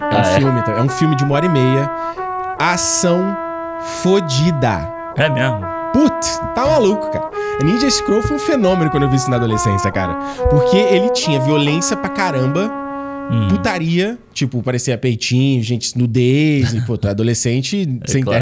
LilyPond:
\new Staff \with { instrumentName = "trombone" } { \time 4/4 \tempo 4 = 139 d'4 e'4 fis'4 e'4~ | e'4 fis'4 e'2~ | e'1 | dis'4 e'2. |
dis'4 gis'2. | fis'2 f'4 cis'4 | b2 dis'4 cis'4~ | cis'1 | }